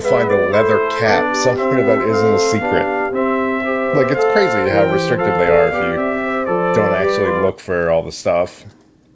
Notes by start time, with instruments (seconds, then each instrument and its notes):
0.00 tuba G#3, trombone B3, horn B4, trumpet E5
0.29 trumpet D5
0.50 tuba A3, trombone E4, horn A4, trumpet C5
1.04 tuba B3, trombone D4, trumpet D5
1.29 horn G4
1.56 trombone C4, tuba C4, trumpet E5
1.82 trombone B3
1.96 trombone C4
2.08 tuba A3, horn A4, trumpet F5
2.59 tuba B3, trombone D4, horn G4
3.12 tuba C4, trombone C4, trumpet E5
3.63 trombone G4, horn C5
3.89 tuba B3
4.14 tuba A3, trombone A4, trumpet F5
4.65 tuba E3, trombone A#4, trumpet G5
4.90 trombone G4
5.16 tuba F3, trombone A4, trumpet F5
5.46 tuba A3
5.69 tuba B3, trombone G4, horn D5
5.96 tuba C4, trumpet E5
6.23 horn C5
6.45 tuba F3, trombone A4, trumpet D5
6.98 tuba G3, trombone G4, horn B4
7.25 trombone F4